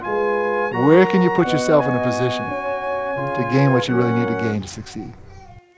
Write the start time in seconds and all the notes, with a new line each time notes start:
0.00 G#3 F4 B4 G#5
0.72 F#3 F#4 A#4 A#5
1.40 B3 D#5 F#5
1.78 G#5
2.47 C#4 C#5
3.16 C#3 F4
3.54 B4
3.86 F#3 C#4 A#4 F#5